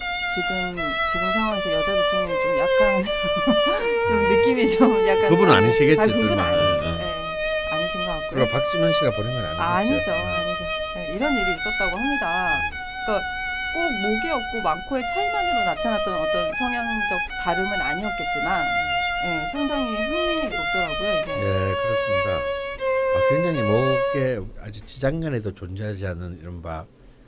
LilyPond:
\new Staff \with { instrumentName = "violin" } { \time 4/4 \tempo 4 = 79 f''4 e''4 d''4 c''4 | d''4 ais'4 a'2 | d''4 dis''2 d''4 | dis''2~ dis''8. f''8 fis''8 gis''16~ |
gis''8. fis''2. f''16~ | f''8. dis''4 gis''4 fis''4 f''16~ | f''4.~ f''16 dis''4~ dis''16 f''8 dis''8 | cis''2 c''4 cis''4 | }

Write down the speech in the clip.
지금 지금 상황에서 여자 대통령이 좀 약간 좀 음. 느낌이 좀 약간 그분은 싸네. 아니시겠지, 아, 그분. 아니시죠. 예, 예. 아니신 것 같고요. 설마 박지만 씨가 보낸 건 아니겠죠? 아, 아니죠, 어. 아니죠. 예, 이런 일이 있었다고 합니다. 음. 그러니까 꼭 목이 없고 많고의 차이만으로 나타났던 어떤 성향적 다름은 아니었겠지만, 음. 예, 상당히 흥미롭더라고요 이게. 예, 그렇습니다. 아, 굉장히 목에 아주 지장간에도 존재하지 않는 이른바